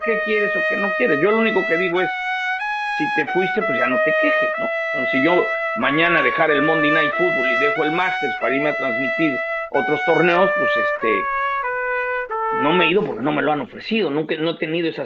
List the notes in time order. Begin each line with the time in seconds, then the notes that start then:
0.00 D#5
1.28 E5
1.95 F#5
2.59 G#5
3.26 F#5
3.60 E5
3.89 D#5
4.53 E5
5.80 C#5
6.48 D5
7.12 E5
7.75 F#5
8.40 E5
9.73 F#5
10.33 D5
11.00 C#5
11.62 B4
12.29 A4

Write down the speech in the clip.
qué quieres o qué no quieres. Yo lo único que digo es, si te fuiste, pues ya no te quejes, ¿no? Entonces, si yo mañana dejar el Monday Night Football y dejo el Masters para irme a transmitir otros torneos, pues este, no me he ido porque no me lo han ofrecido, nunca no he tenido esa